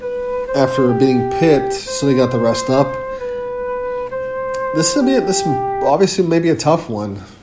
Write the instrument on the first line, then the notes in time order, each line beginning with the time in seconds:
flute
0.00 B4
0.46 C5
0.88 G4
1.85 C5
3.18 B4
4.10 C5
5.00 G4